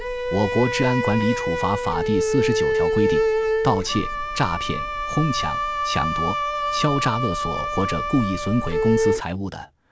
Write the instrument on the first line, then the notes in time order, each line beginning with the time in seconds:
viola
0.00 B4
1.92 A4
3.87 D5
8.71 A4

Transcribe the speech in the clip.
我国治安管理处罚法第四十九条规定，盗窃、诈骗、哄抢、抢夺、敲诈勒索或者故意损毁公司财物的，